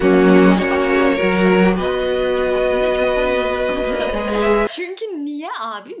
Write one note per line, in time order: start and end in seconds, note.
0.00 0.60 F#3
0.00 0.58 A#3
0.00 0.57 C#4
0.00 0.58 F#4
0.57 1.19 A#3
0.57 1.18 C#4
0.57 1.15 F#4
0.57 1.76 C#5
1.15 4.12 F#4
1.15 1.74 A#4
1.21 1.78 F#3
1.76 3.84 B3
1.76 4.67 B4
1.76 4.41 D#5
3.85 4.11 A#3
4.11 4.67 G#3
4.11 4.67 G#4
4.41 4.67 E5